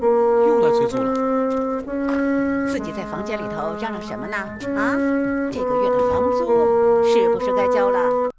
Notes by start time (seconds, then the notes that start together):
0.00 A#3
0.90 C4
1.85 C#4
2.77 G#3
4.59 C#4
5.56 B3
6.46 A#3
7.37 B3